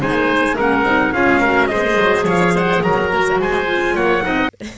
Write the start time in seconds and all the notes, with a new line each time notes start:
0.00 G#3 D#4 C5 G#5
0.56 A#3 C#4 A#4 F#5
0.83 C4 D#4
1.12 C#4 F4 G#4 F5
1.39 F#4 A#4
1.67 G#3 G#4 C5 D#5
1.98 F#3
2.24 F3 C#5 F5
2.54 C5 F#5
2.83 F#3 A#4 A#5
3.11 F#4
3.39 G#3 C5 G#5
3.65 F4
3.95 A#3 C#5 F#5
4.21 C4 D#4 D#5